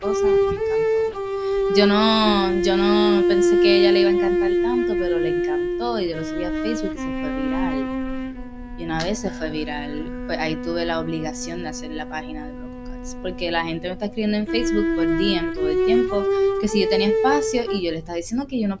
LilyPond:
\new Staff \with { instrumentName = "viola" } { \time 4/4 \tempo 4 = 108 g'4 a'4 g'2 | f'1~ | f'2. dis'4~ | dis'8 c'2~ c'8 b4~ |
b1~ | b1~ | b2 e'2 | fis'4 g'4 a'4.~ a'16 g'16 | }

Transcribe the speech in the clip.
cosa, me encantó. Yo no, yo no pensé que ella le iba a encantar tanto, pero le encantó y yo lo subí a Facebook y se fue viral. Y una vez se fue viral, pues ahí tuve la obligación de hacer la página de Broco Porque la gente me está escribiendo en Facebook por DM todo el tiempo que si yo tenía espacio y yo le estaba diciendo que yo no